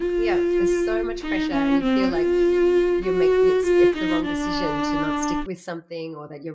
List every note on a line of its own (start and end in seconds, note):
0.00 1.21 F4
1.23 1.51 D#4
1.51 1.81 C#4
1.81 2.11 C4
2.12 3.02 F4
3.02 3.63 F#4
3.63 3.93 F4
3.94 4.23 D#4
4.23 5.44 D4